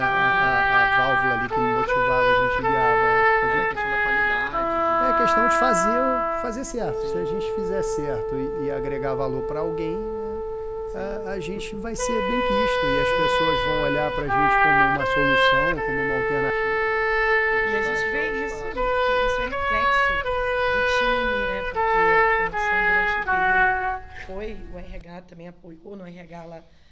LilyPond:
\new Staff \with { instrumentName = "oboe" } { \time 4/4 \tempo 4 = 80 g'2 a'8 b'4 a'8~ | a'4 gis'4 e'2~ | e'4 a'2.~ | a'1 |
b'2. g'4 | c''4 a'2.~ | a'4 b'4 cis''4 b'4~ | b'4 a'4 gis'4 fis'4 | }